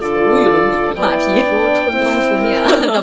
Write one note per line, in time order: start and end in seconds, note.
0.00 0.94 D3
0.00 0.94 F4
0.00 0.95 A4
0.00 0.94 D5
0.95 1.89 B3
0.95 1.44 E4
0.95 1.90 D5
0.95 2.82 G5
1.44 1.88 D4
1.88 2.83 C4
1.88 2.82 E4
1.88 2.38 C5
2.39 2.83 A#4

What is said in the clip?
无与伦比。马屁如春风拂面。